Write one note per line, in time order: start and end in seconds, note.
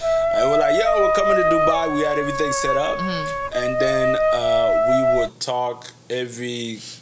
0.00 0.85 E5
0.85 1.73 D#5
1.73 3.50 C#5
3.51 4.39 D#5
4.39 5.27 E5